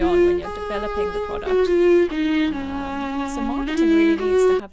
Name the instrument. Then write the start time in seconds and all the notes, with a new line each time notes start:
viola
0.00 F4
0.43 G#4
1.46 F#4
1.66 F4
2.10 D#4
2.52 C#4
3.67 D#4
3.75 E4
4.18 F#4